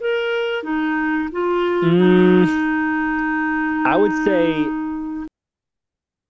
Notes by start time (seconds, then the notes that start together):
0.00 A#4
0.63 D#4
1.31 F4
1.97 D#4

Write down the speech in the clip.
Mm, I would say